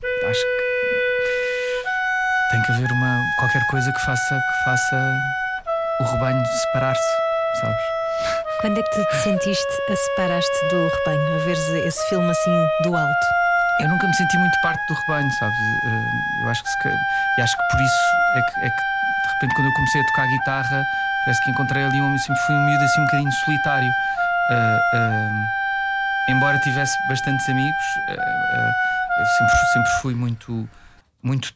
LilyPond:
\new Staff \with { instrumentName = "clarinet" } { \time 4/4 \tempo 4 = 64 b'2 fis''4 gis''4 | fis''2 e''2~ | e''4 dis''4 cis''2~ | cis''8. dis''4 f''4 g''4 gis''16~ |
gis''4.~ gis''16 g''4 f''4 g''16~ | g''8. a''4 g''2 f''16~ | f''8. g''4 f''4 g''4~ g''16~ | g''2 fis''4 f''4 | }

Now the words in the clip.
acho que tem que haver uma qualquer coisa que faça que faça o rebanho separar-se, sabes? Quando é que tu te sentiste a separar-te do rebanho, a ver esse filme assim do alto? Eu nunca me senti muito parte do rebanho, sabes? Eh, eu acho que, se, e acho que por isso é que, é que de repente quando eu comecei a tocar guitarra parece que encontrei ali um sempre fui um miúdo assim um bocadinho solitário. Uh, uh, embora tivesse bastantes amigos, uh, sempre, sempre fui muito, muito